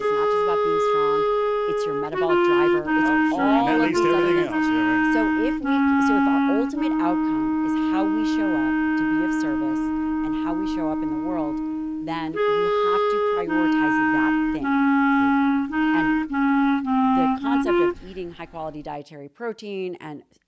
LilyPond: \new Staff \with { instrumentName = "clarinet" } { \time 4/4 \tempo 4 = 107 gis'2.~ gis'8. fis'16 | f'4 dis'4 cis'8 dis'8 f'4 | dis'2 cis'2 | dis'1~ |
dis'1~ | dis'2 gis'2 | dis'2 cis'2 | dis'4 cis'4 c'4 cis'8 f'8 | }